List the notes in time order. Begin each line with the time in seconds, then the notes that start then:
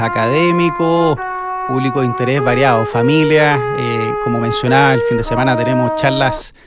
0.00 F4
1.16 F#4
2.36 G#4
2.92 A#4
3.50 G#4
4.65 A#4
5.24 D#4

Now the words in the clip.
académicos, público de interés variado, familias, eh, como mencionaba, el fin de semana tenemos charlas,